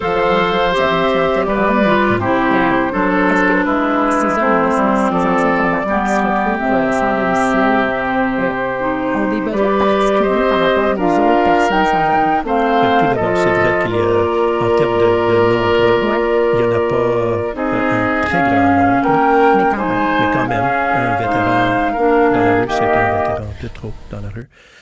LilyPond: <<
  \new Staff \with { instrumentName = "flute" } { \time 4/4 \tempo 4 = 82 f''4 e''4 d''4 c''4~ | c''4 b'4 c''4 d''4~ | d''4 e''2 c''4~ | c''4 d''4 dis''4 f''4 |
g''4 f''4 dis''4 d''4~ | d''1 | dis''4 f''4 g''4 gis''4 | f''2. dis''4 | }
  \new Staff \with { instrumentName = "oboe" } { \time 4/4 c''2 b'4 g'4 | a'4 e'2 a'4 | g'1~ | g'4 b'4 c''4 ais'4~ |
ais'4 c''4 a'4 ais'4~ | ais'1 | gis'2 ais'4 c''4 | gis'4 c''4 ais'8 gis'8 g'4 | }
  \new Staff \with { instrumentName = "clarinet" } { \time 4/4 a'4 g'4. f'8 e'4 | d'2 c'2 | b4 c'2. | dis'4 g'2 f'4 |
dis'4 c'4 f'2~ | f'1 | dis'4 cis'2 dis'4 | cis'4 dis'4 d'4 ais4 | }
  \new Staff \with { instrumentName = "bassoon" } { \time 4/4 f4 c'4 g4 c4 | fis4 gis4 a8 g8 f4 | g4 c2.~ | c4 g4 c'4 d'4 |
dis'4 a4 f4 ais4~ | ais1 | c'4 cis'4 ais4 gis4 | cis'4 gis4 ais4 dis4 | }
>>